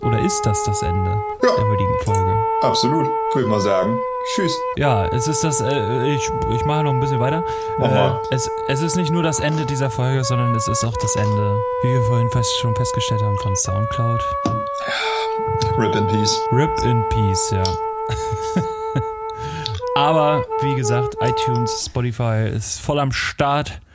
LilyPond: \new Staff \with { instrumentName = "saxophone" } { \time 4/4 \tempo 4 = 88 gis'2 b'4 a'4~ | a'4 b'2 a'4~ | a'1~ | a'2. cis''4 |
b'1 | cis''2 a'2~ | a'1~ | a'4 b'4 a'8 gis'8 a'4 | }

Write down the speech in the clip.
Oder ist das das Ende Ja. der heutigen Folge? Absolut. Würde ich mal sagen. Tschüss. Ja, es ist das, äh, ich, ich mache noch ein bisschen weiter. Äh, es, es ist nicht nur das Ende dieser Folge, sondern es ist auch das Ende, wie wir vorhin fest, schon festgestellt haben, von Soundcloud. Rip in Peace. Rip in Peace, ja. Aber wie gesagt, iTunes, Spotify ist voll am Start,